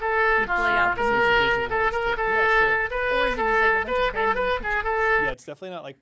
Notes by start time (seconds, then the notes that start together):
0.00 A4
0.47 F4
0.96 A#4
1.69 A4
1.92 A#4
2.17 A4
2.90 B4
3.37 A4
3.87 B4
4.14 A4
4.34 B4
4.63 G#4
4.83 A4